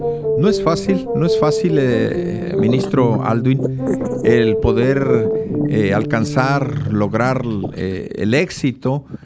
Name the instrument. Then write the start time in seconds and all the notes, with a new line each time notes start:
tuba
0.00 A#3
0.22 A3
0.43 G3
0.86 C4
1.06 A#3
1.24 A3
1.67 G3
1.89 C4
2.12 F3
2.51 G3
2.94 C3
3.78 C4
4.00 B3
4.23 A3
4.63 G3
5.04 A3
5.50 D3